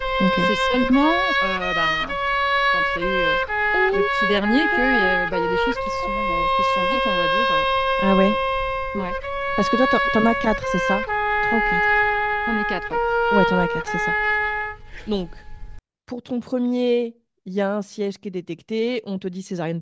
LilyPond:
\new Staff \with { instrumentName = "oboe" } { \time 4/4 \tempo 4 = 130 c''2 cis''4. dis''8~ | dis''8 cis''2 c''4 gis'8~ | gis'8 cis''4 gis'2 ais'8~ | ais'8 c''2.~ c''8~ |
c''1 | cis''2. c''4 | gis'1 | ais'2 gis'2 | }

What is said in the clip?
C'est seulement, euh, ben, quand il y a eu euh, le petit dernier qu'il y a, bah, il y a des choses qui se sont, qui se sont dites, on va dire. Ah ouais. Ouais. Parce que toi, t'en as quatre, c'est ça? Trois ou quatre? J'en ai quatre, ouais. Ouais, t'en as quatre, c'est ça. Donc, pour ton premier, il y a un siège qui est détecté, on te dit césarienne